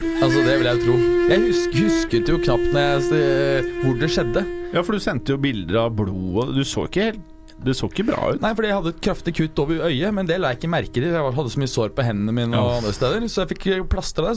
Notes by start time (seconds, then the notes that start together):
0.01 E4
0.69 F4
1.73 E4
2.10 F4
4.87 D#4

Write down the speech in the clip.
Altså, det vil jeg jo tro. Jeg husk, husket jo knapt når jeg, uh, hvor det skjedde. Ja, for du sendte jo bilder av blodet. Du så ikke helt Det så ikke bra ut. Nei, fordi jeg hadde et kraftig kutt over øyet, men det la jeg ikke merke til. Jeg hadde så mye sår på hendene mine og Ja. andre steder, så jeg fikk plastra det.